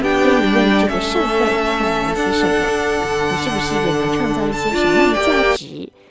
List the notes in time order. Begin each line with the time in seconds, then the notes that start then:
0.00 B3 D4 G4 G5
0.44 G3 D5
0.87 A3 C#4 A4 E5
2.15 D4 F#5
3.03 D3
4.52 A5
4.71 D4 F4 D5
5.13 A#3 G4 G5